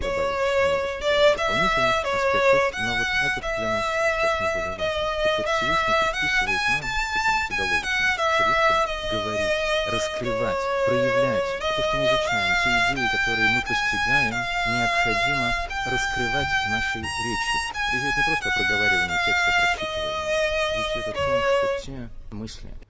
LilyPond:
\new Staff \with { instrumentName = "violin" } { \time 4/4 \tempo 4 = 88 cis''4. d''8 e''4 cis''4 | fis''4 e''2 dis''4 | e''4 fis''8 gis''8 a''4 gis''8 fis''8 | e''4 dis''2 cis''4~ |
cis''4 dis''4 f''4 g''4 | gis''4 f''2 g''4~ | g''4 ais''4 gis''4 fis''4 | f''4 dis''2 cis''4 | }